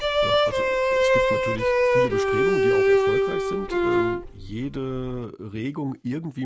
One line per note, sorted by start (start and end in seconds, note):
0.00 0.51 D5
0.51 1.57 C5
1.58 2.09 B4
2.09 3.69 G4
3.69 4.22 F4